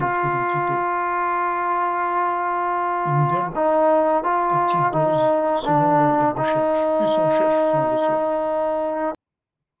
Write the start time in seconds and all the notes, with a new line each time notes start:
0.00 F4
3.55 D#4
4.24 F4
4.92 D#4
5.64 D4
6.37 D#4